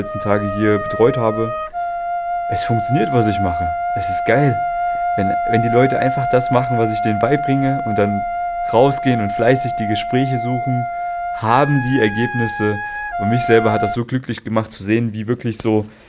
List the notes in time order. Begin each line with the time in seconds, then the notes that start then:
0.00 D#5
1.72 F5
11.44 G#5
13.11 F5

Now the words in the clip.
letzten Tage hier betreut habe, es funktioniert, was ich mache. Es ist geil. Wenn, wenn die Leute einfach das machen, was ich denen beibringe und dann rausgehen und fleißig die Gespräche suchen, haben sie Ergebnisse. Und mich selber hat das so glücklich gemacht zu sehen, wie wirklich so,